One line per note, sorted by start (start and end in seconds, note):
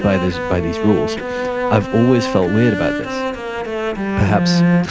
0.00 0.31 C4
0.31 0.56 B3
0.56 1.17 A3
1.20 1.81 B3
1.81 2.42 C4
2.45 3.04 D4
3.04 3.34 C4
3.34 3.65 A#3
3.65 3.95 A3
3.95 4.26 G3
4.26 4.86 F3